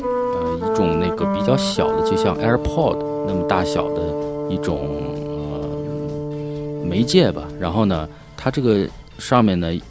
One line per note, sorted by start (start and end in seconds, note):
0.00 0.57 B3
0.59 1.16 A3
1.18 1.75 G3
1.75 2.32 A3
2.32 8.17 D3